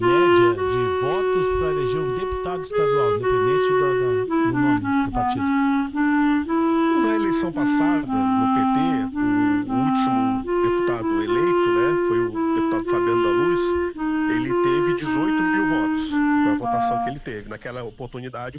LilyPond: \new Staff \with { instrumentName = "clarinet" } { \time 4/4 \tempo 4 = 112 f'4 fis'2.~ | fis'4 gis'4 fis'2 | e'8 d'8 cis'8 b8 cis'4 d'4 | e'2 d'4 c'4~ |
c'4 d'4 c'4. f'8~ | f'8 e'8 f'2 e'4 | f'2 dis'4 f'4 | dis'2 d'4 ais4 | }